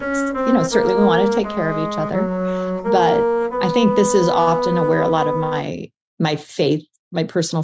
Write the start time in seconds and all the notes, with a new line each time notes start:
0.00 C#4
0.34 C4
0.71 A#3
1.42 G#3
2.12 F#3
2.83 A#3
3.49 B3